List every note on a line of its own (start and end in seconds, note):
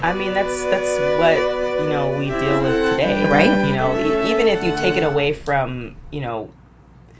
0.00 2.25 B3
0.00 2.30 F#4
0.00 2.23 B4
0.00 2.28 D5
2.23 2.61 G4
2.23 2.63 E5
2.30 3.03 C4
2.30 3.01 E4
2.63 3.01 A4
2.63 3.00 F#5
3.01 3.78 G3
3.01 3.76 D4
3.01 3.76 B4
3.01 3.77 G5
3.77 4.53 A3
3.77 4.51 C#4
3.77 5.27 A4
3.77 4.50 E5
4.50 5.28 D3
4.50 5.26 A3
4.50 5.25 F#5